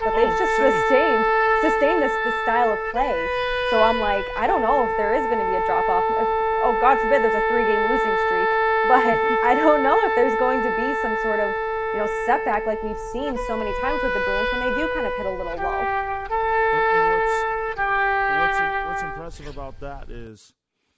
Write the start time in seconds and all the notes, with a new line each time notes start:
0.00 A4
2.94 B4
4.44 A4
13.34 B4
15.57 G4
16.29 A4
17.76 G4